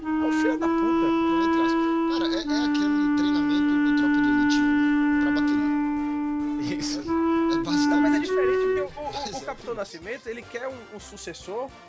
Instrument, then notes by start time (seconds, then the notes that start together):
clarinet
0.00 D#4
0.58 E4
2.43 D4
7.04 E4
7.65 D4
8.24 F#4